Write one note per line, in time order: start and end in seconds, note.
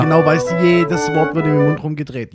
0.00 0.48 B3
0.00 0.45 F#4
0.00 0.69 B4
0.00 0.44 D5
0.46 0.92 C#4
0.46 0.90 E4
0.46 0.90 E5
0.70 1.35 A4
0.91 1.12 D4
0.91 1.36 D4
0.91 1.35 F#5
1.12 1.35 C#4
1.35 1.77 G#3
1.35 1.77 B3
1.35 1.77 B4
1.35 1.57 E5
1.58 1.77 D5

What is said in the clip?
er genau weiß, jedes Wort wird ihm im Mund rumgedreht.